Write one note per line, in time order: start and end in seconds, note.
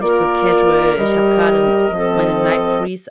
0.00 0.96 A#3
0.00 0.96 F4
0.00 0.95 D5
0.06 1.96 A#4
0.97 1.89 G3
0.97 1.93 G4
0.97 2.87 D#5
1.89 2.85 F3
1.89 2.88 C4
1.96 2.88 A4